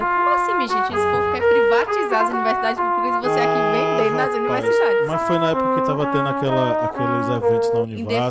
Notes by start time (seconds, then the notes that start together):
0.00 F4
0.69 F#4
0.93 G#4
1.39 A#4
1.87 G#4
2.10 F#4
2.19 F4
2.31 F#4
2.77 F4
3.23 G#4
4.62 A#4
5.11 E4
5.52 C4
6.01 C#4
6.47 D#4
6.94 C#4
7.40 A#3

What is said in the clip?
Eu, como assim, minha gente? Esse povo quer privatizar as universidades públicas e você aqui Ah, vendendo nas universidades. Mas foi na época que tava tendo aquela, aqueles eventos na Em Univasf.